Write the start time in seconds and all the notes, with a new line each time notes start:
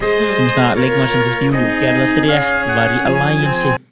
0.00 G#3 G#4 C5 D#5
0.74 A#3 F4 A#4 C#5
1.51 C4 D#4 G#4 D#5
2.25 C#4 F5
2.67 F#5
3.04 F3 G#5
3.44 C4